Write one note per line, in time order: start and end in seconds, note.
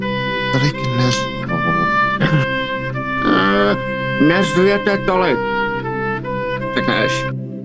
0.00 0.73 B4
0.73 1.46 C5
1.47 2.20 D5
2.20 2.93 C5
2.94 3.67 D5
3.67 5.13 C5
5.13 5.83 A#4
5.83 6.19 A4
6.23 6.60 B4
6.60 7.32 C5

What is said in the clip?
tolik neřvou. Eh, Neřujete tolik, řekne Ash.